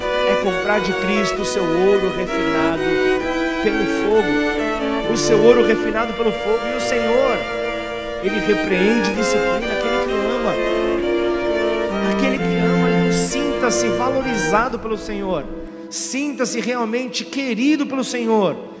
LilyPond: <<
  \new Staff \with { instrumentName = "violin" } { \time 4/4 \tempo 4 = 131 d''4 fis''4. e''8 dis''4~ | dis''4 e''4 fis''4 g''4~ | g''4 fis''4 e''8 d''4.~ | d''4 f''2.~ |
f''2 g''4 gis''4 | f''4 g''8 f''8 dis''2 | d''2 dis''4 f''4~ | f''4 d''2 g''4 | }
  \new Staff \with { instrumentName = "violin" } { \time 4/4 b'4 cis''8 b'8 cis''4 b'4~ | b'4 ais'4 b'2 | a'1~ | a'4 d''2.~ |
d''2 dis''4 ais'4 | c''4 d''4 c''2 | ais'2. a'4~ | a'4 f'2 ais'4 | }
  \new Staff \with { instrumentName = "viola" } { \time 4/4 fis'1~ | fis'4 e'4 fis'4 e'4~ | e'4 d'4. cis'8 f'4~ | f'4 ais'2.~ |
ais'2. f'8 g'8 | gis'4 g'2 f'4~ | f'2 g'4 c'4~ | c'4 ais2. | }
  \new Staff \with { instrumentName = "cello" } { \time 4/4 b4 ais2 b4~ | b4 cis'4 dis'4 e'4 | cis'4 d'4 a4 d4 | d'4 ais2.~ |
ais2 dis'4 d'4 | c'4 b4 c'8 ais8 a4 | ais4 a4 g4 f4~ | f4 ais4 ais,4 dis4 | }
>>